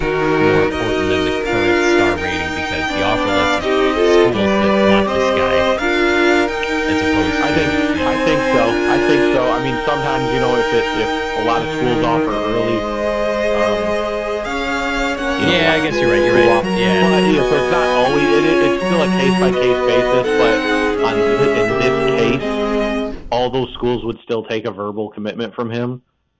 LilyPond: <<
  \new Staff \with { instrumentName = "violin" } { \time 4/4 \tempo 4 = 83 ais'4 dis''4 f''4 g''4~ | g''8 f''8 dis''4 d''4 dis''4 | f''4 g''2 gis''4~ | gis''4 g''2.~ |
g''4 dis''2. | f''4 fis''4 gis''4 ais''4 | gis''2 ais''4 dis''4 | fis''4 e''2 dis''4 | }
  \new Staff \with { instrumentName = "violin" } { \time 4/4 fis'4 ais'2. | d''4 g'8 a'8 b'4 c''4 | ais'2. c''4 | ais'1~ |
ais'4 c''2. | cis''2 b'4 ais'4 | dis''4 cis''2 b'4 | a'8 gis'4. g'4 gis'4 | }
  \new Staff \with { instrumentName = "viola" } { \time 4/4 dis'4 fis'4 f'4 dis'4 | d'4 dis'8 f'8 g'2 | f'4 dis'2. | f'4 dis'2.~ |
dis'2 gis'2~ | gis'4 cis'8 dis'8 f'4 fis'4~ | fis'4 f'4 fis'2 | dis'4 gis4 ais4 c'4 | }
  \new Staff \with { instrumentName = "cello" } { \time 4/4 dis4 dis'4 d'4 dis'4 | b4 c'4 g4 c'4 | d'4 dis'4 d'4 c'4 | d'4 dis'2. |
dis4 gis2. | cis'4 ais4 gis4 fis4 | b4 cis'4 fis4 b4 | c'4 cis'4 cis4 gis4 | }
>>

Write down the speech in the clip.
more important than the current star rating because the offer list is schools that want this guy as opposed to I think yeah. I think so. I think so. I mean sometimes, you know, if it if a lot of schools offer early um you know, yeah, I guess you're right. You're right. Off. Yeah, but yeah, so it's not always. It, it's still a case by case basis. But on th- in this case, all those schools would still take a verbal commitment from him.